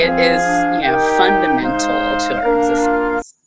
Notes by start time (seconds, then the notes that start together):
0.00 F3 C4 G#4 F5
0.44 D4
0.81 D#3 D#4 G4 G5
1.61 G#3 C5 F5
2.42 A#3 D4 A#4
2.81 F4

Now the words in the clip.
It is, you know, fundamental to our existence.